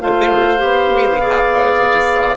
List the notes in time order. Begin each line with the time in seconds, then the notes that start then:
0.00 A3 F4 C5 F5
0.57 B3 G4
1.20 G#4 D5